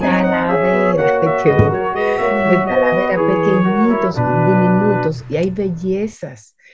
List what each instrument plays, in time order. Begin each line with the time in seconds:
0.00 tuba C4, trombone D#4, horn D#5, trumpet G#5
0.22 trumpet F#5
0.47 tuba C#4, trombone G#4, horn C#5, trumpet E5
0.71 tuba B3
0.97 tuba A#3, trombone F#4, trumpet F#5
1.25 trumpet E5
1.45 tuba G#3, horn B4, trumpet D#5
1.69 tuba F#3, horn A#4, trumpet C#5
1.93 tuba G#3, horn B4, trumpet D#5
2.17 tuba A#3, horn C#5, trumpet E5
2.42 tuba F#3
2.66 tuba B3, horn B4, trumpet D#5
3.15 tuba E3, trombone G#4, trumpet C#5
3.63 tuba F#3, trombone F#4, horn A#4
3.89 trombone E4
4.14 tuba B2, trombone D4, horn F#4, trumpet B4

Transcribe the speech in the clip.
Talavera, qué bueno de Talavera, pequeñitos, diminutos, y hay bellezas.